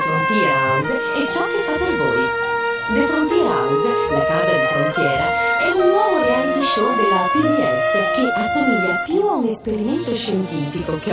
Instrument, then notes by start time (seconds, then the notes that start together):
trumpet
0.00 C5
0.83 A#4
3.30 G#4
4.08 D#5
4.94 F5
5.78 D#5
6.60 C#5
7.42 D#5
8.23 F5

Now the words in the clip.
Frontier House è ciò che fa per voi. The Frontier House, la casa di frontiera, è un nuovo reality show della PBS che assomiglia più a un esperimento scientifico che